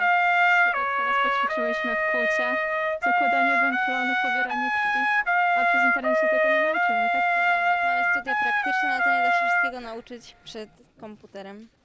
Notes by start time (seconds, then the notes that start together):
0.00 F5
0.73 C#5
1.48 D#5
3.02 F5
3.71 F#5
4.49 G#5
5.25 F5
6.02 D#5
6.73 F5
8.26 G#5
8.63 F#5
8.98 F5